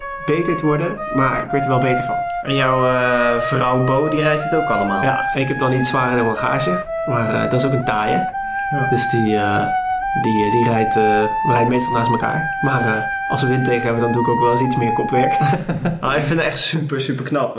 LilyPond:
\new Staff \with { instrumentName = "flute" } { \time 4/4 \tempo 4 = 123 cis''2 dis''4 f''4~ | f''4 dis''2.~ | dis''4 f''4 g''4 gis''4~ | gis''4 dis''4 e''2 |
fis''4 g''2 fis''4~ | fis''8 g''8 a''4 g''4 a''4 | ais''4 g''2.~ | g''8 gis''8 ais''4 gis''4 g''4 | }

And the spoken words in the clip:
beter te worden, maar ik werd er wel beter van. En jouw uh, vrouw Bo, die rijdt het ook allemaal. Ja, ik heb dan iets zwaardere bagage, maar uh, dat is ook een taaie. Ja. Dus die, die, die rijdt, we rijden meestal naast elkaar. Maar uh, als we wind tegen hebben, dan doe ik ook wel eens iets meer kopwerk. nou, ik vind het echt super, super knap.